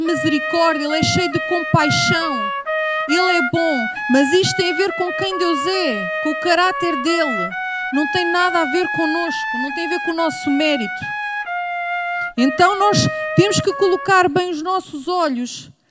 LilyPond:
\new Staff \with { instrumentName = "trumpet" } { \time 4/4 \tempo 4 = 136 dis''2 f''4 dis''4 | f''4 cis''4 dis''4 f''4 | fis''4 gis''4 fis''4 e''8 dis''8 | cis''4 dis''2 cis''4 |
e''4 fis''4 gis''4 fis''4 | gis''4 a''4 gis''4 fis''4~ | fis''4 gis''4 f''2 | dis''8 f''16 fis''16 dis''2 cis''4 | }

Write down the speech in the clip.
misericórdia, Ele é cheio de compaixão. Ele é bom, mas isto tem a ver com quem Deus é, com o caráter dele não tem nada a ver conosco, não tem a ver com o nosso mérito. Então nós temos que colocar bem os nossos olhos